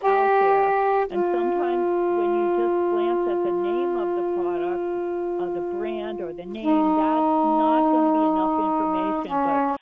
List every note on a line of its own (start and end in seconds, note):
0.01 1.07 G4
1.07 6.56 F4
6.60 9.26 D#4
9.26 9.77 C#4